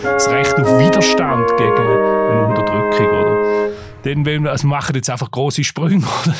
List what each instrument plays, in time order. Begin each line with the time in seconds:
0.00 trombone C#4, tuba C#4, horn G#4, trumpet F5
0.62 tuba C4, trombone D#4, trumpet D#5
1.26 tuba A#3, trombone F4, horn A#4, trumpet C#5
1.57 tuba G#3
1.85 tuba G3, trombone D#4
2.48 tuba G#3, horn G#4, trumpet C5